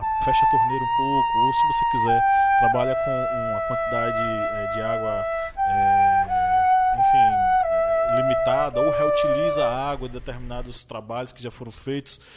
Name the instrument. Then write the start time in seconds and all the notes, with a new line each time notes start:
flute
0.00 A5
0.68 A#5
2.07 G5
2.73 E5
5.56 G5
6.26 F#5
6.96 G5
7.29 F#5
7.62 E5
8.72 D5